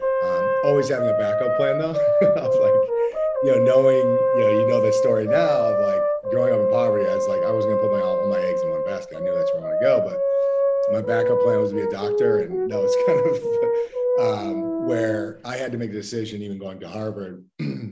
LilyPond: \new Staff \with { instrumentName = "horn" } { \time 4/4 \tempo 4 = 125 c''2 dis''2 | d''4 c''4 ais'8 dis''8 c''4~ | c''2. d''4~ | d''4 c''2.~ |
c''2. cis''4 | dis''4 cis''2 b'4~ | b'8 ais'8 gis'4 fis'8 b'4. | ais'4 b'4 e'2 | }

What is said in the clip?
um, always having a backup plan though, of like, you know, knowing, you know, you know the story now of like growing up in poverty. I was like, I was going to put my all, all my eggs in one basket. I knew that's where I want to go, but my backup plan was to be a doctor, and no, it's kind of um, where I had to make a decision, even going to Harvard,